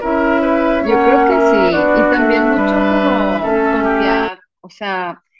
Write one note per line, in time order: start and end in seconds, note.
0.00 0.86 C#4
0.00 0.85 E4
0.00 0.41 A#4
0.00 0.88 E5
0.41 0.82 B4
0.82 1.71 A#3
0.82 1.71 C#4
0.82 1.25 C#5
0.82 1.30 F#5
1.28 1.71 A#4
1.28 1.72 E5
1.71 2.15 B3
1.71 3.42 D4
1.71 2.56 F#4
1.71 2.14 D5
2.15 2.55 A3
2.15 4.28 E5
2.55 3.41 G3
2.55 3.42 B4
3.42 4.28 A3
3.42 4.28 C#4
3.42 3.83 A4
3.83 4.26 G4